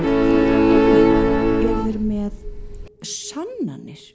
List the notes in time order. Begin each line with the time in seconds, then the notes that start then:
0.00 A2 E3 C#4 A4